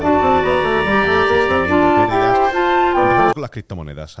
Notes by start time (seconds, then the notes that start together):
0.00 D4 F#4 D5 A5
0.21 C4
0.42 B3 A#5
0.62 A3
0.84 G3 G4
1.05 A3
1.27 A#3
1.47 C4
1.67 D4 F4 A5
2.08 E4 G4 G5
2.32 C5
2.51 F4 A5
2.93 B3 D5 G5
3.16 A3